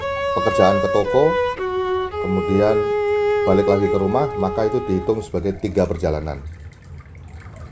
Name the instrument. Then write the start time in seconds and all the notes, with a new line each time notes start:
violin
0.00 C#5
1.04 B4
1.58 F#4
2.11 G#4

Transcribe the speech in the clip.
pekerjaan ke toko kemudian balik lagi ke rumah, maka itu dihitung sebagai tiga perjalanan.